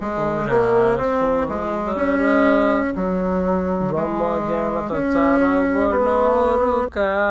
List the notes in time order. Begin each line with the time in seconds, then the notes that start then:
0.00 G#3
0.49 A#3
0.98 C4
1.48 G#3
1.95 C#4
2.95 F#3
3.95 G#3
4.91 C#4
5.90 B3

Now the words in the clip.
कुरा सुन्दर। ब्रह्म ज्ञान त चार वर्णहरूका